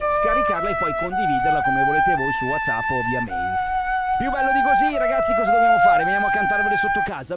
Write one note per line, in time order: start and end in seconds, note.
0.00 0.55 D5
0.55 1.09 E5
1.09 1.63 F#5
1.63 2.17 G5
2.17 3.26 A5
3.28 4.36 F#5
4.36 4.90 G5
4.91 5.46 E5
5.46 5.98 F5
5.98 7.07 G5